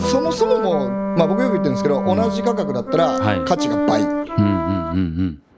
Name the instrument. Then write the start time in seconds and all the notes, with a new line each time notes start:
bassoon
0.00 B3
0.37 A3
0.68 G3
2.85 C4
3.55 D4
4.27 E4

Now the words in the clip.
そもそももう、まあ、僕よく言ってるんですけど、同じ価格だったらはい。価値が倍、うんうんうん